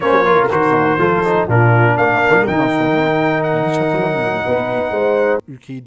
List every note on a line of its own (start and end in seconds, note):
0.00 0.50 A#3
0.00 0.25 C#4
0.00 0.26 C5
0.00 0.48 C#5
0.25 0.49 F4
0.25 0.99 A#4
0.50 0.98 D#3
0.50 0.99 F#4
0.50 1.49 C5
0.98 1.47 F3
0.98 1.23 F4
0.98 1.47 A4
1.24 1.48 D#4
1.47 1.97 A#2
1.47 2.47 D4
1.47 1.96 F4
1.47 1.97 A#4
1.97 2.46 A#3
1.97 4.44 A#4
1.97 2.46 F5
2.47 3.93 D#3
2.47 5.40 D#4
2.47 3.43 G5
3.43 5.40 F#5
3.93 4.43 F#3
4.44 4.91 B3
4.44 4.92 B4
4.91 5.40 G#3
4.91 5.40 C5